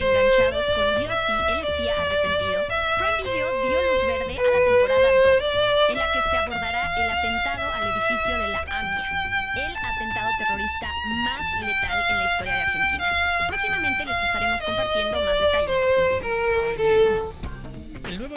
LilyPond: \new Staff \with { instrumentName = "violin" } { \time 4/4 \tempo 4 = 111 c''4 d''4 e''4 d''4~ | d''4 e''4 c''2 | b'4 c''4 d''4 e''4 | f''2 e''2 |
g''2 a''2 | ais''4 a''8 g''8 f''4 g''4 | f''4 g''4 f''4 dis''4 | d''4 c''4 ais'4 a'4 | }